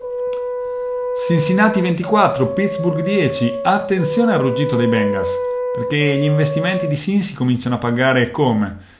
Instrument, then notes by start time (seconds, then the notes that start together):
horn
0.00 B4
2.01 C#5
3.96 B4
5.97 C#5